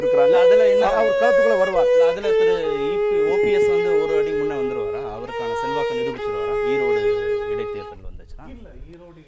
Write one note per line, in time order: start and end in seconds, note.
0.00 0.87 B4
0.87 1.73 C#5
1.73 2.17 B4
2.21 2.63 A4
2.63 5.27 G#4
5.27 6.15 A#4
6.17 7.93 G#4